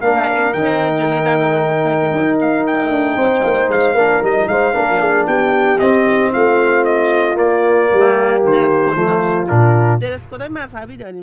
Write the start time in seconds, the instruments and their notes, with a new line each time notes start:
0.00 tuba A#3, trombone D4, horn A#4, trumpet F5
0.53 tuba D#3, trombone D#4, trumpet G5
2.11 tuba D#4
2.40 trumpet F5
2.66 trumpet G5
2.88 tuba D4
3.15 tuba C4, horn C5
3.43 tuba A#3
3.68 tuba G#3, trumpet F5
3.94 tuba A#3, trombone D4, horn A#4
4.22 tuba G3, trombone D#4, trumpet D#5
4.47 tuba G#3, horn C5, trumpet F5
4.73 tuba A#3, trombone D4, horn A#4
5.00 horn G#4
5.26 tuba B3, horn G4, trumpet G5
5.79 tuba C4, trombone C4, trumpet D#5
6.32 tuba A3, horn F4, trumpet F5
6.84 trumpet D#5
7.34 trombone A#3, tuba A#3, trumpet D5
7.90 tuba G3, horn G4
8.43 tuba D#3, trumpet C5
8.94 tuba F3, trombone A3, horn F4
9.47 tuba A#2, trombone D4, trumpet A#4